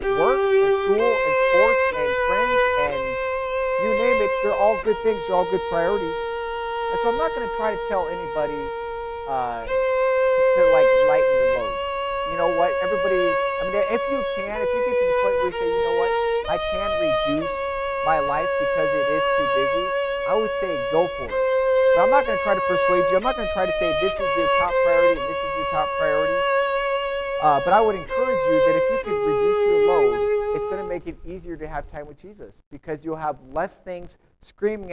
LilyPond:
\new Staff \with { instrumentName = "violin" } { \time 4/4 \tempo 4 = 62 g'4 c''4 b'4 c''4~ | c''4 ais'2.~ | ais'2 c''2 | cis''2. b'4 |
ais'4 dis''4 cis''2~ | cis''2 c''4 cis''4 | dis''4 cis''8 c''8 cis''2~ | cis''4 c''4 gis'2 | }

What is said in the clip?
Work and school and sports and friends and you name it, they're all good things. They're all good priorities. And so I'm not going to try to tell anybody uh, to, to like lighten your load you know what? Everybody, I mean, if you can, if you get to the point where you say, you know what, I can reduce my life because it is too busy, I would say go for it. But I'm not going to try to persuade you. I'm not going to try to say this is your top priority and this is your top priority. Uh, but I would encourage you that if you could reduce your load, it's going to make it easier to have time with Jesus because you'll have less things screaming